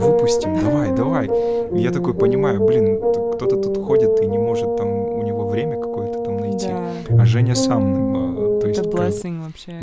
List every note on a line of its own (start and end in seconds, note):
0.00 0.42 A#3
0.42 0.63 D#4
0.64 0.84 D4
0.84 1.27 C4
1.27 1.70 A#3
1.70 2.13 F3
2.17 2.58 G3
2.58 3.00 A3
3.01 3.42 A#3
3.42 3.85 G3
3.87 4.28 A3
4.28 7.07 A#3
7.08 7.51 A#2
7.53 8.35 C4
8.35 9.20 G#3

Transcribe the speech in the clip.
выпустим, давай, давай. И я такой понимаю, блин, кто-то тут ходит и не может там, у него время какое-то там найти. Да. А Женя сам, а, то есть... Это как- blessing вообще.